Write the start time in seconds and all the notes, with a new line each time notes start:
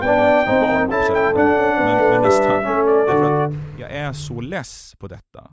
0.00 B3 D5 G5
0.06 D4
0.45 C4 D#4 C5
0.69 A#4
0.88 C#4 E4 A4 A5
1.14 G5
1.35 D4 F#5
1.57 C#4
1.76 B3 B4
1.98 A3
2.23 G3 E5
2.63 A3 C#4 A4
2.86 D5
3.06 D3 F#4